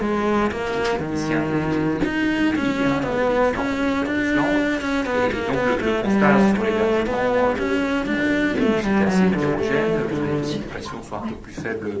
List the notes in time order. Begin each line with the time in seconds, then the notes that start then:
0.00 G#3
0.51 A#3
0.99 D#3
2.04 D#4
2.55 C#4
3.02 B3
3.56 C#4
4.05 D4
4.81 C#4
5.05 B3
5.32 A#3
5.53 B3
5.81 A3
6.05 G3
6.56 A3
7.06 B3
7.58 C#4
8.05 D4
8.59 A3
8.83 G3
9.07 F#3
9.35 D3
9.58 A3
10.10 D3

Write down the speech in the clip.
eh bien, aux, aux techniciens des, des- des deux pays, hein, Pays de Flandre et Pays de Cœur de Flandre. Et, et donc, le, le constat sur l'hébergement, euh, euh, c'était assez hétérogène. Les taux d'occupation sont un peu plus faibles